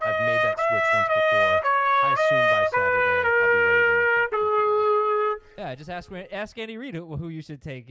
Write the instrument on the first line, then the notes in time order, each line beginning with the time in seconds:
trumpet
0.00 D#5
0.57 E5
1.08 D#5
1.63 C#5
2.16 D#5
2.72 B4
3.23 A#4
4.31 G#4